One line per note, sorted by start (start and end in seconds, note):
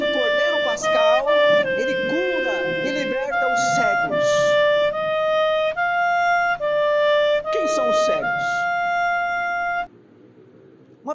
0.00 0.80 D5
0.80 1.21 D#5
1.24 1.64 D5
1.64 3.28 C5
3.30 4.09 F5
4.09 4.91 D5
4.91 5.73 D#5
5.75 6.57 F5
6.59 7.41 D5
7.43 8.20 D#5
8.20 9.85 F5